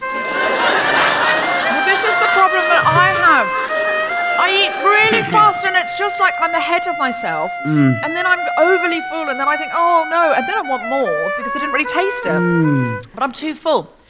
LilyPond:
\new Staff \with { instrumentName = "trumpet" } { \time 4/4 \tempo 4 = 147 c''2 d''4 dis''8 f''8 | g''4 f''4 dis''4 d''4 | c''4 dis''4 f''4 g''4~ | g''4 f''2.~ |
f''2. e''4~ | e''8 f''4. fis''2~ | fis''4 g''4 fis''8 e''8 d''4 | cis''4 b'4 ais'4 b'4 | }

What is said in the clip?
Well, this is the problem that I have. I eat really fast, and it's just like I'm ahead of myself, and then I'm overly full, and then I think, oh no, and then I want more because I didn't really taste it, but I'm too full.